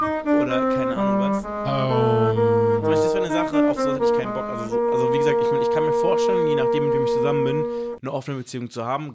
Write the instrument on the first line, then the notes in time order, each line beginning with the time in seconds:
bassoon
0.00 D#4
0.25 D4
0.48 C4
0.95 G3
1.42 G#3
1.88 A3
2.34 A#3
2.80 D#3
3.28 D#4
3.51 D4
3.75 C4
3.98 A#3
4.22 G#3
4.69 A#3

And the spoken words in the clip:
oder keine Ahnung was? Ähm, Zum Beispiel, das wäre eine Sache, auf sowas hätte ich keinen Bock. Also, so- also wie gesagt, ich, ich kann mir vorstellen, je nachdem, mit wem ich zusammen bin, eine offene Beziehung zu haben.